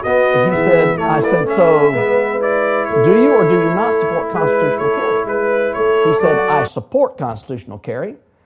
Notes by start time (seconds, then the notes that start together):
0.00 B3 F#4 D#5
0.50 E3 G#4 E5
0.95 A3 E4 C#5
1.23 B3 D5
1.44 C#4 A4 E5
1.92 G#3 B3 B4
2.40 E4 D5
2.85 A3 A4 C#5
4.32 G#3 B4
4.77 A3 A4 C#5
5.25 G#3 B4
5.73 A3 A4 C#5
6.19 F#3 F#4 D5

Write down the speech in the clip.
he said, I said, so do you or do you not support constitutional carry? He said, I support constitutional carry.